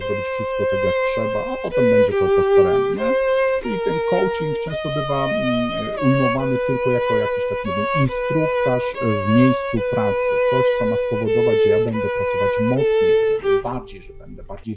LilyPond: \new Staff \with { instrumentName = "violin" } { \time 4/4 \tempo 4 = 141 c''1 | b'4 g'2 c''4~ | c''8 ais'2~ ais'8 dis''4~ | dis''2 cis''4 b'4~ |
b'2 cis''4 b'4~ | b'4 cis''2 b'4~ | b'2~ b'8 a'4. | b'2 a'4. g'8 | }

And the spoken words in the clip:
zrobić wszystko tak jak trzeba, a potem będzie to po staremu, nie? Czyli ten coaching często bywa mm, ujmowany tylko jako jakiś tak, nie wiem, instruktaż w miejscu pracy, coś, co ma spowodować, że ja będę pracować mocniej, że będę bardziej, że będę bardziej